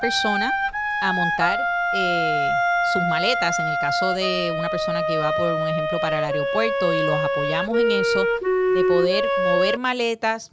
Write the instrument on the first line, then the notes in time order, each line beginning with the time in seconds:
clarinet
0.00 G5
0.72 G#5
1.39 F5
4.20 D#5
6.28 C#5
7.70 A#4
8.41 F#4
9.07 C#5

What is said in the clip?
persona a montar eh, sus maletas, en el caso de una persona que va, por un ejemplo, para el aeropuerto y los apoyamos en eso, de poder mover maletas,